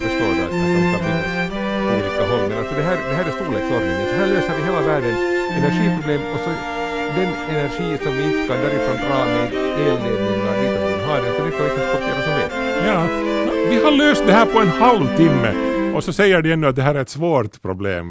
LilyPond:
<<
  \new Staff \with { instrumentName = "violin" } { \time 4/4 \tempo 4 = 120 g''4 a''4 g''4 d''4~ | d''4 e''2 g''4~ | g''2 a''2 | f''1 |
g''4 f''2 dis''4 | d''2. e''8 f''8 | g''4 f''4 e''8 d''8 c''4 | d''4 e''4 d''4 c''4 | }
  \new Staff \with { instrumentName = "violin" } { \time 4/4 c''2. b'4 | d''4 c''2.~ | c''1 | ais'2.~ ais'8 gis'8 |
g'4 c''4 d''4 g'8 a'8 | b'2 d''4 c''4 | d''4 c''4 b'4 a'4 | g'2~ g'8 f'8 e'4 | }
  \new Staff \with { instrumentName = "viola" } { \time 4/4 e'4 f'4 g'2~ | g'2. e'4 | f'4 g'4 f'4 dis'4 | d'1 |
dis'2 d'4 dis'8 f'8 | g'1~ | g'4 c'8 d'8 e'2 | d'4 c'4 b4 c'8 e'8 | }
  \new Staff \with { instrumentName = "cello" } { \time 4/4 c'4 f4 e8 f8 g4 | b4 c'2. | d'4 e'4 f'4 f4 | ais1 |
dis'4 a4 b4 c'4 | g2 b4 c'4~ | c'8 b8 a4 gis4 a4 | b4 c'4 g4 a8 g8 | }
>>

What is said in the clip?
förstå då att, att de kan byggas på olika håll. Men alltså det, här, det här är storleksordningen. Så här löser vi hela världens energiproblem och så den energi som vi inte kan därifrån dra med elledningar dit vi vill ha den, så den kan vi transportera som vete. Ja, no, vi har löst det här på en halvtimme och så säger de ännu att det här är ett svårt problem.